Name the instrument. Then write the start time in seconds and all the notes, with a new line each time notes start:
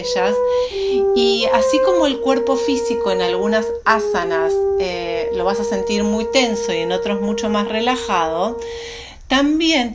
horn
0.00 B4
0.71 G4
1.39 C5
2.10 A#4
3.85 G#4
4.19 G4
4.89 A#4